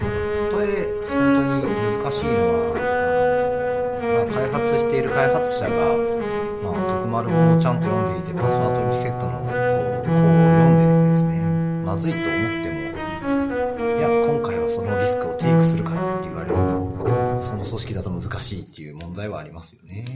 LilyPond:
\new Staff \with { instrumentName = "double bass" } { \time 4/4 \tempo 4 = 109 gis2 cis'4 gis4 | ais4 b2~ b16 ais8 gis16~ | gis16 ais4 b4 ais4 gis8.~ | gis16 fis4 e4 fis4 b,8.~ |
b,4~ b,16 b4 e4.~ e16~ | e2 e'4. dis'8 | cis'8 b8 ais2 b4 | e4 fis4 fis,4 b,4 | }